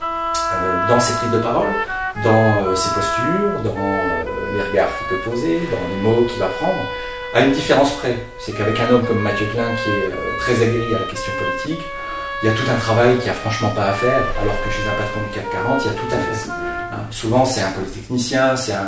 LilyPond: \new Staff \with { instrumentName = "oboe" } { \time 4/4 \tempo 4 = 113 e'2. a'8 fis'8 | gis'4 e'2 a'4 | b'4 cis''4 b'2~ | b'1 |
dis''4 cis''4 c''4 cis''4 | dis''4 c''4 cis''2~ | cis''4 dis''4 d''4 c''4~ | c''4 ais'4 a'4 f'4 | }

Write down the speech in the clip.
euh, dans ses prises de parole, dans ses postures, dans les regards qu'il peut poser, dans les mots qu'il va prendre, à une différence près. C'est qu'avec un homme comme Mathieu Klein qui est très aguerri à la question politique, il y a tout un travail qui a franchement pas à faire, alors que chez un patron du CAC 40, il y a tout à faire. Hein, souvent, c'est un polytechnicien,